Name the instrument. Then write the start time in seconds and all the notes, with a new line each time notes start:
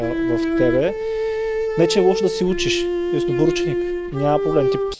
viola
0.00 E4
0.83 A4
2.48 F4
4.12 G4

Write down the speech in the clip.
в тебе. Не, че е лошо да си учиш и си добър ученик. Няма проблем. Ти